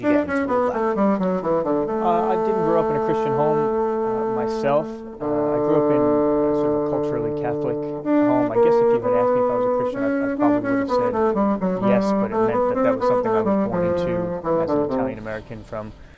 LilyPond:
\new Staff \with { instrumentName = "bassoon" } { \time 4/4 \tempo 4 = 127 d'8 cis'8 b8 a8 g8 fis8 e8 d8 | a1~ | a2. d4~ | d1~ |
d4 d'4 ais4 b4~ | b4 cis'4 d'8 cis'8 b8 a8 | g8 fis8 g4 a8 b8 c'8 b8 | a8 g8 f4. e8 d8 c8 | }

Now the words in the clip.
you get into all that? Uh, I didn't grow up in a Christian home uh, myself. Uh, I grew up in uh, sort of a culturally Catholic home. I guess if you had asked me if I was a Christian, I, I probably would have said yes, but it meant that that was something I was born mm. into as an Italian American from